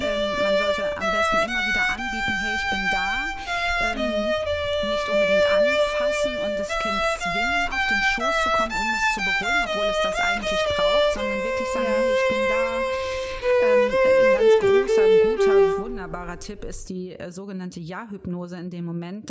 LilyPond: \new Staff \with { instrumentName = "violin" } { \time 4/4 \tempo 4 = 121 d''2 e''4 fis''4 | g''2. f''4 | dis''4 d''2.~ | d''4. e''4 f''4 g''8~ |
g''8 e''4 a''4 g''8 f''8 dis''8~ | dis''8 f''8 dis''8 d''4 c''4.~ | c''2. b'4 | c''4 a'8 g'8 a'4 g'4 | }